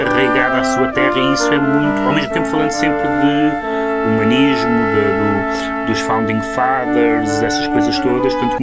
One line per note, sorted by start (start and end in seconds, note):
0.00 0.44 B3
0.00 0.47 D4
0.00 0.93 G4
0.00 0.45 D5
0.44 0.89 C4
0.44 0.93 C4
0.44 0.91 E5
0.91 1.14 D4
0.91 1.36 F4
0.91 1.83 F4
0.91 1.58 D5
1.14 1.36 C4
1.36 1.59 A#3
1.36 2.26 D4
1.59 1.81 A3
1.59 2.50 E5
1.81 2.26 G3
1.81 2.28 A#4
2.28 2.70 A3
2.28 2.73 C#4
2.28 8.16 A4
2.52 3.62 F5
2.70 3.60 D3
2.70 3.62 D4
3.60 6.76 A3
3.60 6.78 C#4
3.60 6.78 E5
6.80 8.58 D4
6.80 7.24 D4
6.80 8.15 F#5
7.24 7.69 D3
7.70 7.92 D4
7.92 8.15 C#4
8.16 8.58 B3
8.16 8.58 B4
8.16 8.58 G#5